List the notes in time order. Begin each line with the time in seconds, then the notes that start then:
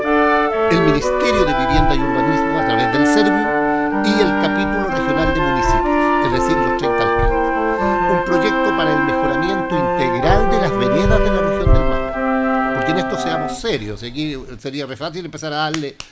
0.00 D4 A4 D5 F#5
0.49 A3 C#5 E5
0.73 G4
0.98 B3 F#4 B4 D5
1.46 E4 G5
1.97 C#4 A4 A5
2.57 G5
2.91 D4
2.98 F#5
3.42 D3
3.90 G3 A#4 G5
4.87 C4 E4 C5
5.36 F4 A5
5.62 E4
5.83 D4 D5 A#5
6.30 C4 A4 A5
6.80 A#3 D5 G5
7.27 E4 C5
7.54 A3
7.76 G3 F4 A5
7.98 F3
8.24 C4 E4 G5
9.69 F3 F4 A5
10.17 E3 G4 G5
10.44 F3
10.67 G3 B4 D5
11.63 C3 C5 E5
12.12 C4 G4
12.62 C3
13.11 B3